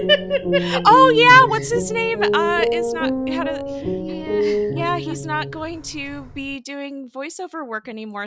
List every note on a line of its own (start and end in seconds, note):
0.00 0.43 F#3
0.44 0.85 F3
0.85 1.27 D#3
1.27 1.70 C#3
1.73 2.13 F#3
2.13 2.55 G#3
2.56 2.99 A#3
2.99 3.41 C4
3.41 3.83 C#4
3.84 4.26 F#3
4.27 4.69 G#3
4.69 5.54 C#3